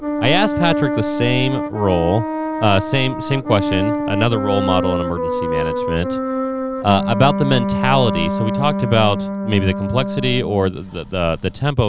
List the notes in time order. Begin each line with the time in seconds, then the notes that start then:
0.00 D4
1.71 D#4
3.43 D4
4.28 C4
5.14 B3
6.00 C4
6.85 G3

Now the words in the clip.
I asked Patrick the same role, uh, same same question, another role model in emergency management, uh, about the mentality. So we talked about maybe the complexity or the the, the, the tempo